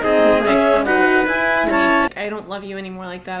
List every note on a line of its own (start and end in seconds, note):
0.00 0.45 C4
0.00 0.41 D#4
0.00 0.86 G#4
0.00 0.42 D#5
0.44 0.86 C#4
0.44 0.85 C#4
0.44 0.84 E5
0.84 1.26 D#4
0.84 1.26 F#4
0.84 1.69 B4
0.84 1.25 F#5
1.26 1.67 E4
1.26 2.08 E4
1.26 1.69 G#5
1.69 2.08 C#4
1.69 2.08 C#5
1.69 2.08 A5